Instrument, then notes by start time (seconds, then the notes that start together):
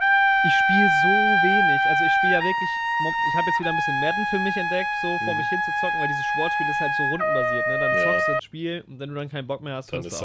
trumpet
0.00 G5
2.39 A#5
3.62 G#5
7.19 D#5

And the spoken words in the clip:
ich spiele so wenig. Also ich spiele ja wirklich, ich habe jetzt wieder ein bisschen Madden für mich entdeckt, so vor Mhm. mich hin zu zocken, weil dieses Sportspiel ist halt so rundenbasiert, ne? Dann Ja. zockst du ein Spiel und wenn du dann keinen Bock mehr hast, Dann ist du